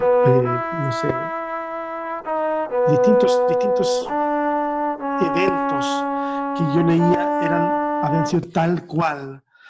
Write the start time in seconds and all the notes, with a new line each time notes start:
0.00 B3
0.44 E4
2.25 D#4
2.70 B3
4.08 D4
4.98 C#4
6.98 D4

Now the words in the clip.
eh, no sé, distintos, distintos eventos que yo leía eran, habían sido tal cual